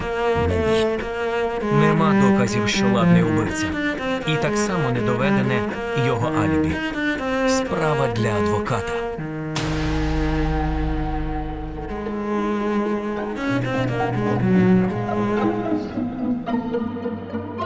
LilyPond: \new Staff \with { instrumentName = "cello" } { \time 4/4 \tempo 4 = 121 ais4 a4 ais4~ ais16 gis8. | g4 gis8 g8 f8 dis8 dis'8 d'8 | c'8 ais8 gis8 ais8 gis8 g8 gis8 ais8~ | ais8 dis4 dis'8 d'8 c'4 ais8~ |
ais8 gis4 ais4 dis4.~ | dis1 | gis2. cis'8 c'8 | ais8 gis8 fis4 gis2 | }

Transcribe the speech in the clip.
мені. Нема доказів, що ладний убивця. І так само не доведене його алібі. Справа для адвоката.